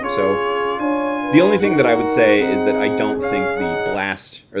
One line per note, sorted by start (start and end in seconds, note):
0.00 0.78 C#4
0.00 1.60 F4
0.00 0.79 G#4
0.00 0.79 C#5
0.78 1.57 D4
0.78 1.19 C#5
0.78 1.58 G#5
1.22 1.62 B4
1.59 2.37 D#4
1.59 2.39 F#4
1.59 2.40 A#4
1.59 3.17 F#5
2.37 3.16 C4
2.37 3.17 D#4
2.37 3.96 G#4
3.17 3.56 C#4
3.17 3.96 C#4
3.17 3.56 F5
3.56 3.96 D#4
3.56 3.96 F#5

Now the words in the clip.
So the only thing that I would say is that I don't think the blast or